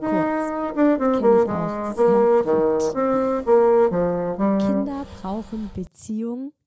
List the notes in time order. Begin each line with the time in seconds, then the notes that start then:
0.00 D#4
0.75 D4
0.98 C4
1.21 A#3
1.45 G#3
1.96 A#3
2.44 D#3
2.94 C4
3.45 A#3
3.90 F3
4.37 G3